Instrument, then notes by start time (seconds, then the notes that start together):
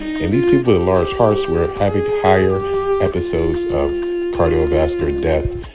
viola
0.00 D#4
0.31 F4
0.66 G4
1.87 G#4
2.49 G4
3.13 F4